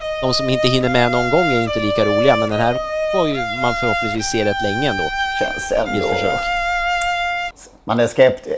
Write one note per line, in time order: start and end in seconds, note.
0.00 0.83 D#5
0.83 1.66 F5
1.66 2.50 D5
2.51 3.33 D#5
3.33 4.17 F5
4.19 5.84 G5
5.84 7.51 F5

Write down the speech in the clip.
De som inte hinner med någon gång är ju inte lika roliga men den här får ju man förhoppningsvis se rätt länge ändå. Känns I ett ändå... försök. Man är skeptisk.